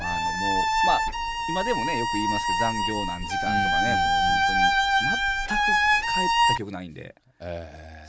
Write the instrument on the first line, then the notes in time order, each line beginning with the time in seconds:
violin
0.00 A5
1.12 A#5
3.29 G5
5.48 G#5
6.02 A#5